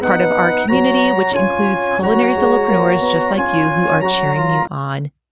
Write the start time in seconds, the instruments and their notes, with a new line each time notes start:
0.00 tuba B3, trombone D#4, horn B4, trumpet F#5
0.68 tuba F#3, trombone F#4, horn C#5, trumpet A#5
1.31 tuba C#4, trombone F4, trumpet G#5
2.01 tuba F#3, trombone F#4, trumpet A#5
2.36 tuba G#3
2.67 tuba A#3
3.00 tuba B3
3.35 tuba C#4, trombone F4, trumpet G#5
4.00 tuba F#3, trombone F#4, trumpet A#5
4.36 trombone F4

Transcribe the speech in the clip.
part of our community, which includes culinary solopreneurs just like you who are cheering you on